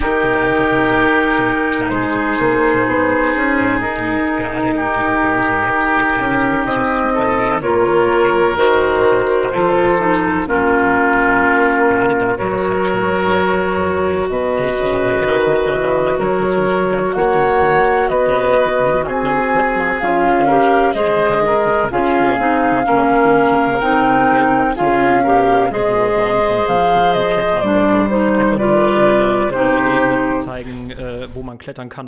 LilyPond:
<<
  \new Staff \with { instrumentName = "flute" } { \time 4/4 \tempo 4 = 63 ais'2 c''2 | ais'2. dis''4 | cis''4 c''2 ais'4~ | ais'4 cis''2 dis''4~ |
dis''4 cis''4 fis''4 dis''4 | gis''4 f''4 dis''4 f''4~ | f''4 g''4 f''4 dis''4 | f''8 dis''8 d''8 c''8 d''4 c''4 | }
  \new Staff \with { instrumentName = "oboe" } { \time 4/4 g'2 gis'2~ | gis'4 g'2~ g'8 a'8 | ais'2 a'4 f'4~ | f'4 ais'2 b'4~ |
b'4 ais'4 cis''4 b'4 | gis'4. ais'8 c''8 ais'8 gis'4 | ais'2 gis'8 ais'8 c''4~ | c''2 b'4 g'4 | }
  \new Staff \with { instrumentName = "clarinet" } { \time 4/4 dis'1~ | dis'1 | f'4 fis'4 f'8 dis'8 cis'4~ | cis'4 fis'2.~ |
fis'1~ | fis'4 f'8 g'8 gis'4 f'8 dis'8 | cis'4 dis'4 f'8 g'8 gis'4~ | gis'4 d'8 dis'8 f'4 dis'4 | }
  \new Staff \with { instrumentName = "bassoon" } { \time 4/4 dis2 gis8 ais8 b8 cis'8 | dis'2~ dis'8 cis'8 c'4 | ais4 dis4 f4 ais4~ | ais4 fis2 b,8 cis8 |
dis8 e8 fis4 ais4 b4 | c'4 cis'4 gis4 cis'8 c'8 | ais4 c'4 cis'4 gis4 | f4 g2 c4 | }
>>